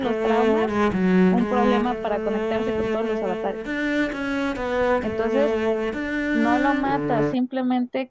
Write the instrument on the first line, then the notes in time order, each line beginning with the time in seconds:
cello
0.03 A3
0.68 G#3
0.92 F#3
1.39 G#3
1.84 A3
3.65 D4
4.12 C#4
4.56 B3
5.03 A3
5.93 D4
6.88 D3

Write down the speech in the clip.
los traumas un problema para conectarse con todos los avatares. Entonces, no lo mata, simplemente